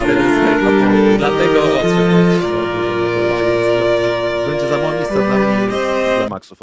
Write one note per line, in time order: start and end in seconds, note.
0.00 0.28 A#3
0.00 1.20 D4
0.00 0.58 F4
0.00 1.18 A#4
0.28 0.58 A3
0.60 1.20 G3
0.60 0.90 G4
0.91 1.19 A4
1.18 1.80 D#3
1.18 1.80 G4
1.18 1.79 A#4
1.18 2.38 D#5
1.80 2.40 F3
1.80 5.10 F4
1.80 2.41 A4
2.39 4.50 A#2
2.39 5.09 A#4
2.39 5.69 D5
4.50 5.08 A#3
5.08 5.68 G3
5.08 6.28 G4
5.08 5.69 B4
5.69 6.28 C4
5.69 6.28 C5
5.69 6.28 D#5